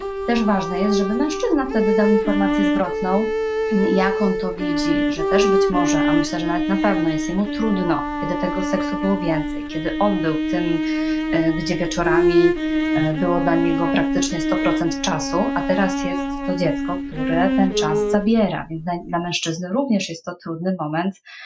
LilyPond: \new Staff \with { instrumentName = "viola" } { \time 4/4 \tempo 4 = 105 g'2. a'4 | d'4 a'2. | d'4 g'4 d'4 dis'4~ | dis'4 d'2.~ |
d'4 dis'2.~ | dis'4 f'4 dis'4 cis'4~ | cis'4 dis'4 cis'2~ | cis'2 c'4 gis4 | }